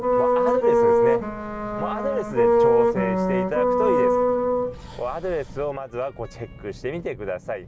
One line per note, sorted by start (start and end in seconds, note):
0.00 0.59 B3
0.60 1.19 A#3
1.20 2.34 G#3
2.34 2.93 A#3
2.94 3.52 F#3
3.52 4.70 B3